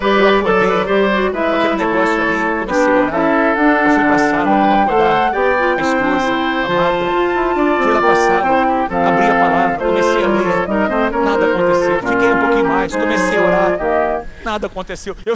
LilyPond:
<<
  \new Staff \with { instrumentName = "flute" } { \time 4/4 \tempo 4 = 135 d''2. e''4 | cis''2 b'4 e''4 | fis''2 g''4 fis''4 | g''2. a''4~ |
a''2 g''2 | f''2 c''4 cis''4 | dis''4 cis''8 c''4. ais'4~ | ais'4 c''4 d''4 dis''4 | }
  \new Staff \with { instrumentName = "oboe" } { \time 4/4 b'4 a'8 b'8 c''4 b'4 | a'2 g'4 a'4~ | a'2 b'4 c''4 | d''4 c''2.~ |
c''4 d''2 c''8 g'8 | a'2 c''4 ais'8 a'8 | ais'8 c''8 ais'4. a'8 f'4~ | f'8 g'8 gis'2 g'4 | }
  \new Staff \with { instrumentName = "clarinet" } { \time 4/4 g'4 a'4 g'8 fis'8 e'4~ | e'2 d'4 e'4 | d'2. a'4 | g'8 f'8 e'8 d'8 e'4 f'4~ |
f'2. e'4 | c'2 f'2 | dis'8 c'8 cis'8 dis'8 f'4 cis'4~ | cis'4 dis'4 f'4 ais4 | }
  \new Staff \with { instrumentName = "bassoon" } { \time 4/4 g4 fis4 g4 gis4 | a2 b4 cis'4 | d'4 d4 g4 a4 | b4 c'2 f4 |
f'8 e'8 d'8 c'8 ais4 c'4 | f2 a4 g8 f8 | g8 a8 ais4 f4 ais,4 | ais4 gis8 fis8 f4 dis4 | }
>>